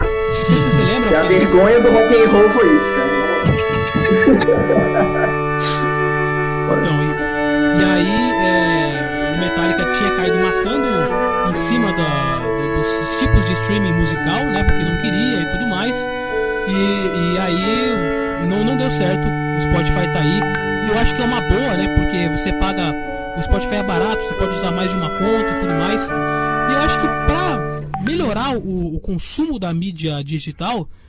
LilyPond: <<
  \new Staff \with { instrumentName = "oboe" } { \time 4/4 \tempo 4 = 69 e''2 fis''8 g''16 e''4~ e''16~ | e''4 d''2.~ | d''16 fis''4 a''4 fis''4.~ fis''16~ | fis''16 e''8 d''8 cis''8 d''8 cis''4.~ cis''16~ |
cis''16 fis''2. e''8.~ | e''4~ e''16 fis''2~ fis''8.~ | fis''1 | e''2 d''2 | }
  \new Staff \with { instrumentName = "oboe" } { \time 4/4 cis''2 d''2 | cis''4 a'2.~ | a'2.~ a'16 d''8 cis''16~ | cis''16 b'8 a'8 gis'4 a'4.~ a'16~ |
a'2~ a'16 b'4.~ b'16~ | b'16 a'2.~ a'8.~ | a'2. b'4~ | b'4 a'8 g'8 fis'2 | }
  \new Staff \with { instrumentName = "cello" } { \time 4/4 a'2. b'4 | a'4 fis'2.~ | fis'16 d'4 e'4 d'8 e'8 fis'8.~ | fis'16 b4 e'2~ e'8.~ |
e'16 d'2.~ d'8.~ | d'16 cis'4 d'2~ d'8.~ | d'1~ | d'4 cis'4 a2 | }
  \new Staff \with { instrumentName = "tuba" } { \time 4/4 a2 d'4 g4 | a4 d2.~ | d16 d'4 cis'4 d'8 cis'8 b8 a16~ | a16 gis8 fis8 e4 a4 a,8.~ |
a,16 d4 d'8 cis'8 b8 a8 g8.~ | g16 a4 d2~ d8.~ | d4 d'4. cis'8 b8 a8 | g4 a4 d2 | }
>>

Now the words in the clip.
Não sei se você lembra. a vergonha do rock and roll foi isso, cara. então, e, e aí é, o Metallica tinha caído matando em cima da, do, dos tipos de streaming musical, né? Porque não queria e tudo mais. E, e aí não, não deu certo. O Spotify tá aí. E eu acho que é uma boa, né? Porque você paga. O Spotify é barato, você pode usar mais de uma conta e tudo mais. E eu acho que pra melhorar o, o consumo da mídia digital,